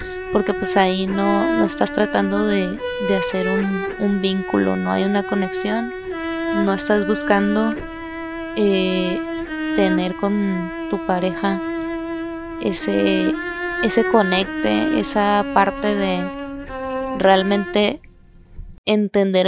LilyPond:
\new Staff \with { instrumentName = "cello" } { \time 4/4 \tempo 4 = 108 fis'2 e'4 d'4~ | d'4 b'4 a'8 g'8 fis'4~ | fis'2. e'4 | d'2 e'2~ |
e'4 dis'4 e'2~ | e'2. dis'4 | f'4 fis'8 f'8 dis'4 cis'4~ | cis'2 c'4 f'4 | }